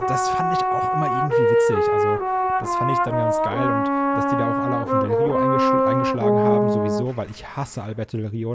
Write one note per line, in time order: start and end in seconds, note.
0.00 1.30 F#4
1.30 1.74 A#4
1.74 2.18 G#4
2.19 2.63 F#4
2.63 3.07 F4
3.08 3.52 D#4
3.53 4.85 C#4
4.85 5.07 C4
5.07 5.29 A#3
5.29 6.17 C4
6.17 7.05 G#3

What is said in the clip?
Das fand ich auch immer irgendwie witzig. Also, das fand ich dann ganz geil und dass die da auch alle auf den Del Rio eingeschl eingeschlagen haben, sowieso, weil ich hasse Alberto Del Rio.